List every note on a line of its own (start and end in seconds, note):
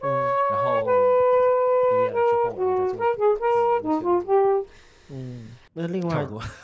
0.00 0.84 C#5
0.84 2.10 B4
2.10 2.53 A#4
2.53 2.96 F#4
2.97 3.16 A#4
3.16 3.37 G#4
3.39 3.81 A#4
3.81 4.01 D#4
4.01 4.22 F4
4.24 4.66 G4